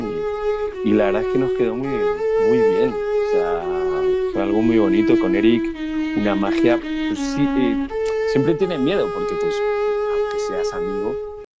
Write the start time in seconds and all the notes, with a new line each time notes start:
0.00 G#4
0.74 F#4
1.83 G#4
2.18 A4
2.89 G#4
3.61 F#4
4.32 E4
5.74 D#4
6.45 E4
6.82 D#4
7.15 C#4
7.90 A4
8.59 G#4